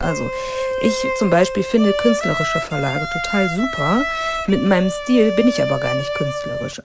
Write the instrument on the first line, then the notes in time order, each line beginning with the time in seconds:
violin
0.01 C5
1.76 D5
2.20 E5
2.71 F5
3.57 E5
4.49 D5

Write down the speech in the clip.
Also ich zum Beispiel finde künstlerische Verlage total super. Mit meinem Stil bin ich aber gar nicht künstlerisch.